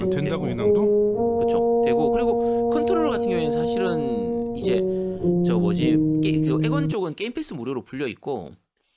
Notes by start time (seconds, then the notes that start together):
0.00 F#3
0.58 G#3
1.14 A#3
4.62 F#3
5.22 F3
5.77 D#3